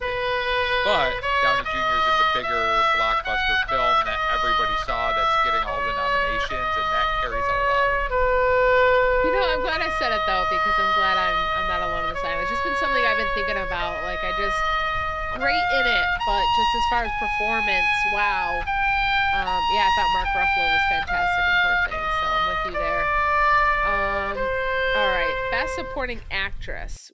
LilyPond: \new Staff \with { instrumentName = "oboe" } { \time 4/4 \tempo 4 = 74 b'4. cis''8 dis''4 e''4 | fis''8 e''8 dis''4 e''4 cis''4 | dis''4 cis''4 b'2 | dis''2. cis''4~ |
cis''4 dis''2 f''4 | ais''4 gis''2 g''4 | ais''4 g''4 f''4 dis''4 | d''2 c''2 | }